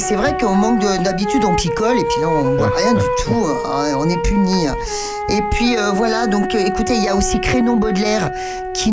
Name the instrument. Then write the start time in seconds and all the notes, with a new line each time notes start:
flute
0.00 F#4
1.21 G#4
1.65 A#4
2.42 B4
3.24 A#4
4.86 G#4
5.65 F#4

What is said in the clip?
c'est vrai qu'on manque de- d'habitude, on picole et puis là on boit rien du tout. hein, on est puni. Et puis euh, voilà. Donc, euh, écoutez, il y a aussi Crénon Baudelaire qui